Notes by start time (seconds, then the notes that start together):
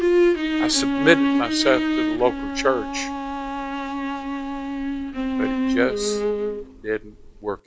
0.00 F4
0.35 D#4
0.73 C#4
1.43 D#4
2.20 C#4
5.14 C4
5.86 G#3